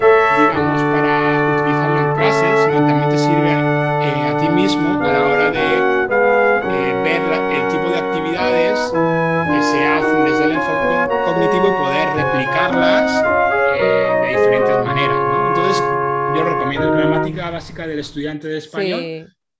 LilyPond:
<<
  \new Staff \with { instrumentName = "trumpet" } { \time 4/4 \tempo 4 = 111 e''4 d''2. | e''4 fis''2.~ | fis''4~ fis''16 f''4 fis''4 f''8.~ | f''16 fis''2.~ fis''8.~ |
fis''8 gis''2 fis''4 gis''8~ | gis''8 ais''2 gis''4 fis''8~ | fis''8 f''4 dis''2 cis''8~ | cis''2. ais'4 | }
  \new Staff \with { instrumentName = "horn" } { \time 4/4 cis''4 a'2.~ | a'1~ | a'4~ a'16 gis'4 fis'4 gis'8.~ | gis'16 ais'2.~ ais'16 b'8~ |
b'4. ais'2 cis''8~ | cis''2~ cis''8 c''8 cis''8 dis''8~ | dis''4 cis''4. c''4 gis'8~ | gis'2. fis'4 | }
  \new Staff \with { instrumentName = "trombone" } { \time 4/4 a'4 fis'2. | cis'4 d'2.~ | d'2~ d'16 cis'4 b8.~ | b16 cis'2.~ cis'16 dis'8~ |
dis'8 e'4 f'4 fis'4 f'8~ | f'8 fis'2~ fis'8 f'8 dis'8~ | dis'8 f'8 gis'8 ais'8 dis'8 gis'8 fis'8 f'8~ | f'2. dis'4 | }
  \new Staff \with { instrumentName = "tuba" } { \time 4/4 a4 d2. | a4 d2.~ | d16 d'4 b4 ais4 gis8.~ | gis16 fis2.~ fis16 b8~ |
b8 e4 d'4 dis'4 cis'8 | b8 ais8 gis8 fis4 cis4 c'8~ | c'8 cis'4 fis4 gis4 cis8~ | cis2. dis4 | }
>>